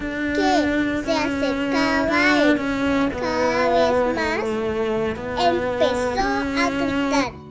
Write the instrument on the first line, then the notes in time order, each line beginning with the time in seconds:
cello
0.00 D4
1.04 C#4
2.08 D4
2.57 C#4
3.13 B3
4.14 A3
5.15 B3
6.21 C#4